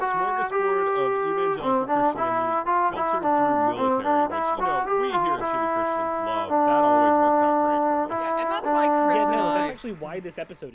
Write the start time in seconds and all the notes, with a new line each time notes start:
0.00 F#4
0.51 G4
1.61 C4
1.87 D4
2.17 E4
2.65 F4
2.95 E4
3.21 D4
3.77 C4
4.03 D4
4.30 E4
4.59 F#4
4.86 G4
5.12 F4
5.40 E4
6.48 D4
8.09 E4
8.64 D4